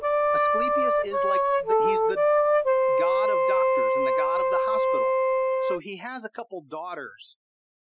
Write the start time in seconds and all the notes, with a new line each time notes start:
0.00 D5
1.10 C#5
1.62 A4
2.14 D5
2.64 C5